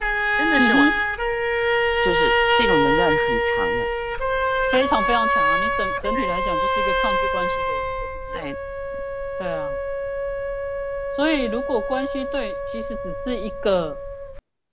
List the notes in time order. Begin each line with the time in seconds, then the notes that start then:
0.01 G#4
1.18 A#4
4.19 C5
4.79 C#5
6.03 C5
8.39 C#5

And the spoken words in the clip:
真的是我，就是这种能量是很强的。非常非常强啊！你整整体来讲就是一个抗拒关系的人。对，对啊。所以如果关系对，其实只是一个